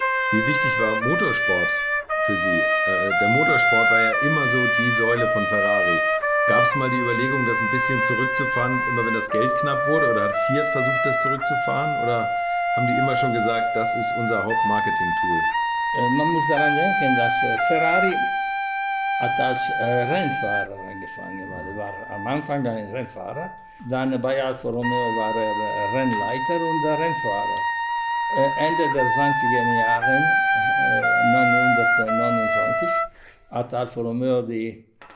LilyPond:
\new Staff \with { instrumentName = "trumpet" } { \time 4/4 \tempo 4 = 58 c''4 d''4 dis''4 f''4 | d''4 dis''4 d''8 c''4.~ | c''4 d''4 e''4 f''4~ | f''2 a''4 ais''4 |
g''4 f''8 g''2~ g''8 | a''1 | ais''1 | a''4 g''4 f''4 e''4 | }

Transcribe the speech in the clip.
Wie wichtig war Motorsport für Sie? Äh, der Motorsport war ja immer so die Säule von Ferrari. Gab es mal die Überlegung, das ein bisschen zurückzufahren, immer wenn das Geld knapp wurde? Oder hat Fiat versucht, das zurückzufahren? Oder haben die immer schon gesagt, das ist unser Hauptmarketing-Tool? Äh, man muss daran denken, dass äh, Ferrari hat als Rennfahrer angefangen, weil er war am Anfang ein Rennfahrer. Dann bei Alfa Romeo war er Rennleiter und Rennfahrer. Äh, Ende der 20er Jahre, 1929, hat Alfa Romeo die